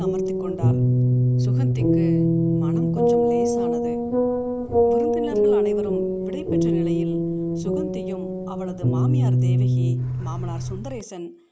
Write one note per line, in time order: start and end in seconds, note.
0.00 0.59 F#3
0.61 1.79 B2
1.80 2.95 E3
2.95 4.11 A#3
4.11 4.70 B3
4.71 5.30 A#3
5.30 5.87 G#3
5.87 6.45 F#3
6.48 7.64 E3
7.64 8.82 F#3
8.82 10.00 B2